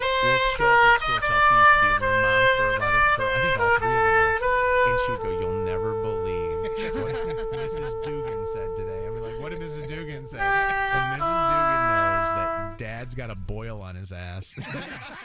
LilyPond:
\new Staff \with { instrumentName = "oboe" } { \time 4/4 \tempo 4 = 150 c''4. ais'4 dis''8 d''4~ | d''4 c''2 d''4 | c''4 ais'8 a'4. b'4~ | b'4 a'2.~ |
a'1~ | a'1~ | a'2 g'2 | e'1 | }